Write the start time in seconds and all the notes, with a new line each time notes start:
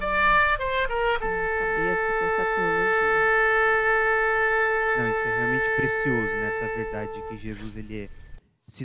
0.00 D5
0.59 C5
0.89 A#4
1.20 A4